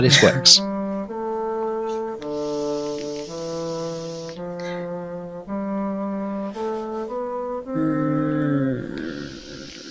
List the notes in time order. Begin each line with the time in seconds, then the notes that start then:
0.00 F3
0.54 G3
1.07 A3
2.19 D3
3.26 E3
4.35 F3
5.46 G3
6.53 A3
7.07 B3
7.64 C4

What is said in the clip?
this works. mm,